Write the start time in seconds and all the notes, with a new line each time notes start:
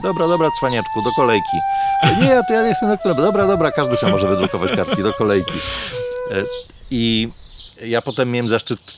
0.00 A#5
0.75 A5
1.47 G5
2.23 F#5
2.98 E5
3.71 D5
4.46 C#5
5.90 B4